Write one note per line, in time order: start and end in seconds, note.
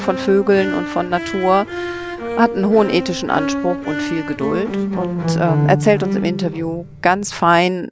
0.00 0.55 C4
0.56 1.11 D4
1.11 1.66 E4
1.67 2.18 F4
2.18 2.72 A#3
2.76 3.28 C4
3.28 3.82 C#4
3.84 4.38 D4
4.39 4.66 A3
4.68 4.94 G3
4.94 5.21 F3
5.22 5.45 E3
5.45 5.99 D3
5.99 6.53 G3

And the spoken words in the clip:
von Vögeln und von Natur hat einen hohen ethischen Anspruch und viel Geduld und ähm, erzählt uns im Interview ganz fein,